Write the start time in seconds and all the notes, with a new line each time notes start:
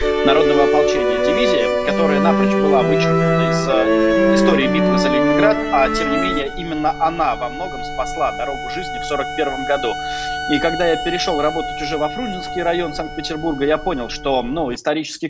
0.00 D4 F#4 A4 D5
0.94 B3 B4
1.85 G3 G4
2.77 E3 E5
3.68 A3 E4 A4 C#5
4.15 G3
4.60 F#3 D4 D5
5.07 D3
5.52 A3 E5
6.03 C#4
6.45 D3 D4 F#5